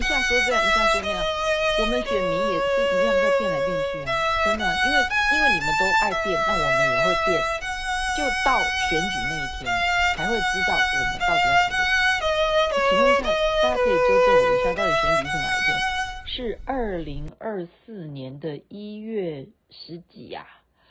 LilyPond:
\new Staff \with { instrumentName = "violin" } { \time 4/4 \tempo 4 = 118 fis''4 e''4 dis''2 | cis''1 | e''4 fis''4 gis''4 a''4 | e''2. fis''4~ |
fis''2. f''4 | fis''2 f''4 fis''4 | dis''4 cis''4 dis''4 b'4~ | b'4 e''4 fis''2 | }